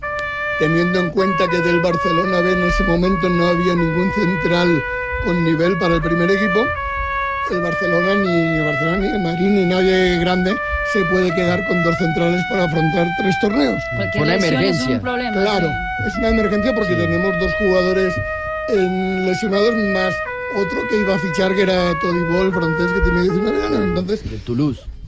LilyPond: \new Staff \with { instrumentName = "trumpet" } { \time 4/4 \tempo 4 = 80 d''4. cis''8 b'8 cis''8 d''4 | cis''4 b'2~ b'8 cis''8 | d''4 cis''4 d''4 e''4 | fis''2 d''4 e''4 |
fis''4 g''4 e''2 | fis''4. e''8 dis''2~ | dis''4 fis''4 dis''4 b'4~ | b'4 cis''8 b'8 ais'4 gis'4 | }